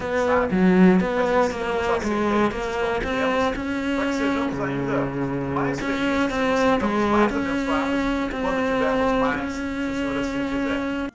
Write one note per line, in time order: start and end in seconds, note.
0.00 0.50 B3
0.51 1.00 F#3
1.00 1.50 B3
1.50 2.01 A#3
2.03 2.51 G#3
2.51 3.01 A#3
3.03 3.54 C4
3.55 4.52 C#4
4.52 5.78 C#3
5.81 6.30 C#4
6.30 6.80 C4
6.81 7.29 G#3
7.29 8.30 C#4
8.31 9.32 C4
9.34 11.09 C#4